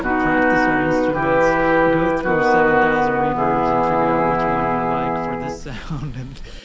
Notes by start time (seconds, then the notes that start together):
0.00 B2 D#4 F#4 B4
1.12 E3 E4 G4
2.23 D#3 B3 F#4
3.33 E3 E4 G#4